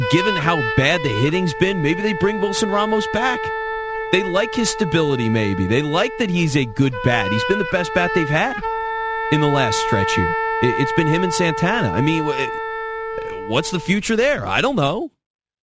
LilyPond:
\new Staff \with { instrumentName = "oboe" } { \time 4/4 \tempo 4 = 137 b'4 a'4 b'4 a'4~ | a'1~ | a'1~ | a'2.~ a'8. b'16~ |
b'4.~ b'16 a'4. gis'8 a'16~ | a'1~ | a'1~ | a'1 | }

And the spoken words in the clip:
given how bad the hitting's been, maybe they bring Wilson Ramos back. They like his stability, maybe. They like that he's a good bat. He's been the best bat they've had in the last stretch here. It's been him and Santana. I mean, what's the future there? I don't know.